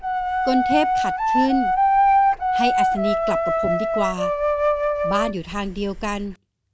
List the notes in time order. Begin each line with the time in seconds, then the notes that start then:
0.00 F#5
1.17 A5
1.47 F#5
1.76 G5
2.39 F#5
2.96 E5
4.17 D5